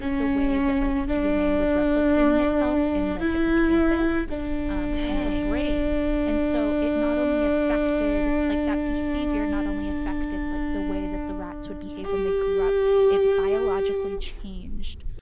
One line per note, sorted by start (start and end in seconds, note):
0.00 1.07 C#4
1.07 3.19 D4
3.19 4.27 E4
4.29 12.03 D4
12.03 14.18 G4